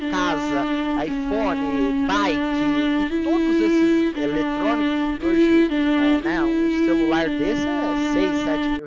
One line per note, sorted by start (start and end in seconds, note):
0.00 1.03 D4
1.07 2.10 C#4
2.10 3.09 D4
3.09 4.13 E4
4.14 5.18 D4
5.22 5.69 E4
5.69 6.21 D4
6.23 7.25 E4
7.25 8.79 D4